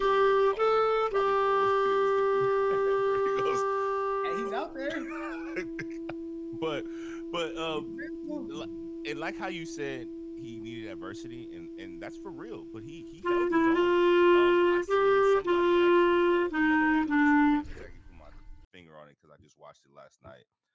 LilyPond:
\new Staff \with { instrumentName = "clarinet" } { \time 4/4 \tempo 4 = 109 g'4 a'4 g'2~ | g'1~ | g'8 e'2.~ e'8~ | e'1~ |
e'1~ | e'1 | f'8 e'8 f'2 g'4 | f'2 dis'4 d'4 | }